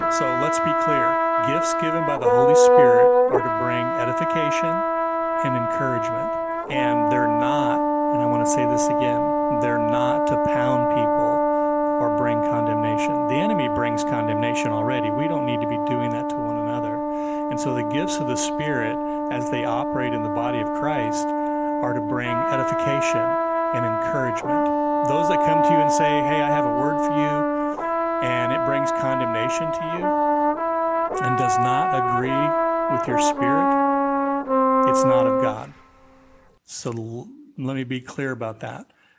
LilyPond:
\new Staff \with { instrumentName = "trombone" } { \time 4/4 \tempo 4 = 54 e'2 b4 e'4~ | e'2 d'2~ | d'1~ | d'1~ |
d'1 | e'2 d'2~ | d'4 e'2 d'8 e'8 | fis'4 e'8. d'16 cis'4 c'4 | }